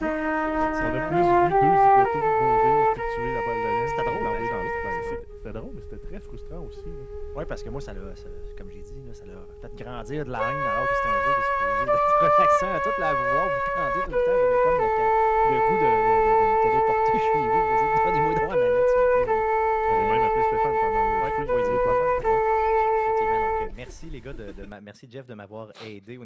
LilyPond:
\new Staff \with { instrumentName = "flute" } { \time 4/4 \tempo 4 = 81 dis'4. f'8 g'8. ais'16 a'4 | ais'2. gis'4~ | gis'1~ | gis'2 cis''2 |
d''4 cis''2 b'4 | a'1~ | a'4 b'4 a'2~ | a'4 b'4 a'2 | }